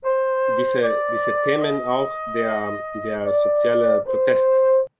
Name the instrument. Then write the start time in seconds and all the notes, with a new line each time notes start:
horn
0.03 C5
0.82 D5
1.60 D#5
3.24 D5
4.06 C5